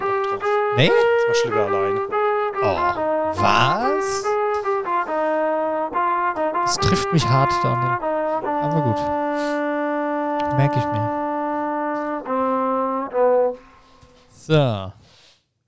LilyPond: \new Staff \with { instrumentName = "trombone" } { \time 4/4 \tempo 4 = 142 g'4 gis'4 ais'4. gis'8 | g'4 gis'4 g'8 f'8 dis'4 | f'4 g'4 gis'4 g'8 f'8 | dis'2 f'4 dis'8 f'8 |
g'4 f'2 dis'4 | d'1~ | d'1~ | d'4 c'2 b4 | }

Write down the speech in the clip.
Bock drauf. Nee? Das mach ich lieber alleine. Oh, was? Das trifft mich hart, Daniel. Mhm. Aber gut. Merke ich mir. So.